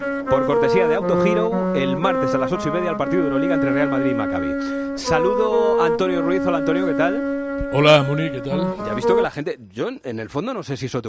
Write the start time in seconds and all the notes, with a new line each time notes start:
0.00 C#4
0.25 C4
0.50 A#3
0.99 F3
1.50 F#3
2.00 C4
2.51 G#3
3.00 C#4
5.03 B3
5.49 A#3
5.98 C#4
8.50 F#3
8.76 G#3
9.00 A#3